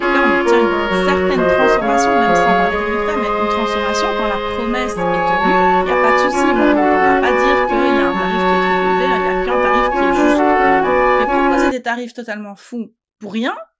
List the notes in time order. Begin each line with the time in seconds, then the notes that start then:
0.00 C#4 F4 G#4 C#5
0.44 A#3 A#4
0.70 G#3
0.88 F#3 F#4
1.35 F3 C5 D#5
1.58 D#3
1.79 C#3 G#4 C#5 F5
2.26 F3
2.46 F#3
2.70 G#3 D#5
3.14 C5
4.95 F3 C#5 G#5
5.38 F#3 F#4 A5
5.85 B3 D5 G#5
6.30 C#4 F4 C#5
6.54 D4 B4
6.75 F#4 A4 F#5
7.00 C#4
7.21 B3 D5 G#5
7.67 C#4 F4 C#5
8.09 F#3 F#4 A5
9.47 B3 D5 G#5
9.90 C#4 F4 C#5
10.14 D4 B4
10.35 F#4 A4 F#5
10.58 C#4
10.82 B3 D5 G#5
11.25 C#4 F4 C#5
11.52 B4